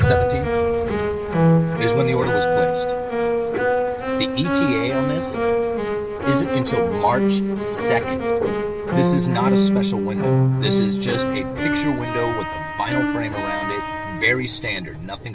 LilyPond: \new Staff \with { instrumentName = "double bass" } { \time 4/4 \tempo 4 = 135 b4 ais4 gis4 e4 | ais4 b2 ais4 | b4 c'4 cis'4 c'4 | ais4 gis4 cis'8 c'8 ais8 gis8 |
g4 gis8 ais8 c'8 ais8 gis4 | f4 g2 c4 | g4 c'4 d'4 dis'4~ | dis'4 d'4 dis'2 | }